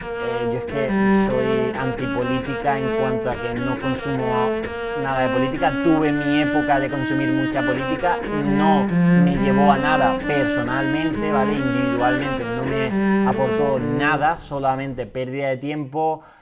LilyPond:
\new Staff \with { instrumentName = "cello" } { \time 4/4 \tempo 4 = 135 ais4. a8 g4 a4 | ais8 cis'8 c'8 ais8 a4. ais8 | cis'8 c'8 ais8 a4 ais4 c'8~ | c'8 cis'4 d'2 dis'8~ |
dis'4 d'8 c'8 ais8 gis8 g4 | f4 g4 c'4 d'4 | dis'4 gis4 cis'4 d'8 c'8 | ais8 a8 g4 a4 d4 | }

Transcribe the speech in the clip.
eh, yo es que soy antipolítica en cuanto a que no consumo nada de política. Tuve mi época de consumir mucha política, no me llevó a nada personalmente, ¿vale? Individualmente no me aportó nada, solamente pérdida de tiempo